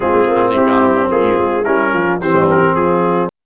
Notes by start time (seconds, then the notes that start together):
0.00 G#3 C4 F4 G#4
0.27 A#3
0.51 C4 E4 G4
1.10 A#3 F4 G#4
1.39 G#3
1.63 G3 C#4 E4 A#4
1.93 F3 F4
2.20 E3 C4 G4 C5
2.50 A#4
2.75 F3 F4 G#4